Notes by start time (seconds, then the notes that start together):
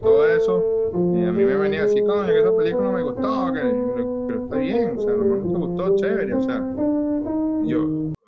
0.02 A3
0.92 F3
1.35 G3
1.76 G#3
2.26 A3
2.70 B3
3.16 C4
3.59 B3
4.52 C4
4.71 A#3
4.96 G#3
5.19 G3
5.43 F3
5.84 G3
6.31 C4
6.77 D4
7.25 D#4
7.64 D#3